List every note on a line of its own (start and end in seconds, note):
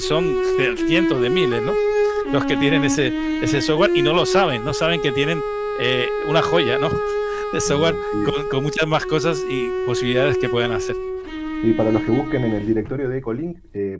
0.00 0.75 F#4
0.77 1.15 E4
1.15 1.51 F#4
1.51 2.25 G#4
2.25 2.98 C#4
2.98 3.73 D#4
3.76 4.13 F4
4.13 4.49 F#4
4.49 8.99 G#4
9.00 11.25 F#4
11.26 12.76 D#4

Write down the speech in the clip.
son cientos de miles, ¿no? los que tienen ese, ese software y no lo saben, no saben que tienen eh, una joya, ¿no? De software con, muchas más cosas y posibilidades que puedan hacer. Sí, para los que busquen en el directorio de Ecolink, eh,